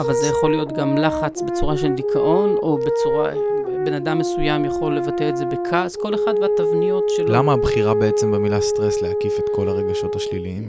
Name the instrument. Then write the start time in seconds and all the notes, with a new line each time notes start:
horn
0.00 A#4
0.66 D#4
1.35 F4
1.67 F#4
1.98 G#4
2.66 A#4
3.32 G#4
3.64 F#4
3.97 F4
5.93 G#4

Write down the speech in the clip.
אבל זה יכול להיות גם לחץ בצורה של דיכאון, או בצורה, בן אדם מסוים יכול לבטא את זה בכעס, כל אחד והתבניות שלו. למה הבחירה בעצם במילה סטרס להקיף את כל הרגשות השליליים?